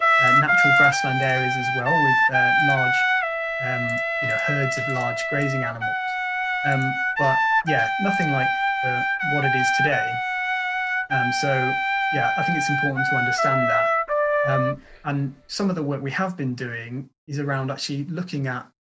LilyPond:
\new Staff \with { instrumentName = "trumpet" } { \time 4/4 \tempo 4 = 130 e''4 f''4 g''2 | a''4 g''4 fis''4 e''4~ | e''1~ | e''8 fis''2. a''8~ |
a''8 g''2.~ g''8 | fis''8 g''4 fis''2~ fis''8 | g''1 | fis''4 e''4. d''4. | }